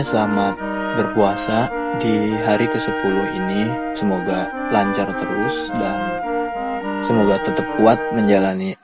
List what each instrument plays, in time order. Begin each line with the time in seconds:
0.00 bassoon A#2, clarinet D4, oboe F4, flute A#4
0.56 bassoon G3, clarinet D#4, oboe A#4, flute D#5
1.13 bassoon G#3, oboe C5, flute F5
1.68 bassoon A#3, clarinet D4, oboe A#4
2.25 bassoon D#3, clarinet D#4, flute G5
3.38 bassoon D#4
3.67 flute F5
3.97 flute G5
4.26 bassoon D4
4.50 bassoon C4, clarinet D4, oboe D5
4.82 bassoon B3
5.06 bassoon C4, clarinet D#4, oboe G4
5.41 bassoon A#3
5.67 bassoon G#3, oboe C5, flute F5
5.96 bassoon F3
6.21 bassoon A#3, clarinet D4, oboe A#4
6.54 bassoon G#3, clarinet C4
6.80 bassoon G3, clarinet D4, flute A#5
7.10 bassoon F3
7.37 bassoon D#3, clarinet D#4, flute G5
7.65 bassoon D3
7.94 bassoon D#3
8.21 clarinet D4